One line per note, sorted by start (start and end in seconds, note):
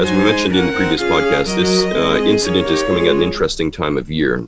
0.00 0.24 F#3
0.00 0.49 D#4
0.00 0.49 C5
0.00 0.50 G#5
0.26 0.50 G#3
0.49 0.73 A#3
0.49 0.73 C#4
0.49 0.97 A#4
0.49 0.97 F#5
0.73 0.97 C4
0.73 0.98 D#4
0.97 1.45 C#4
0.97 1.20 F4
0.97 1.45 G#4
0.97 1.45 F5
1.20 1.44 G#4
1.45 1.91 F#3
1.45 1.91 F#4
1.45 1.93 A#4
1.45 2.42 D#5
1.91 2.39 G#3
1.91 2.39 C4
1.91 2.65 G#4
2.41 2.91 A#3
2.41 2.65 C#4
2.41 3.39 C#5
2.65 2.88 D#4
2.65 2.89 G4
2.88 3.39 G#3
2.88 3.36 F4
2.88 3.38 G#4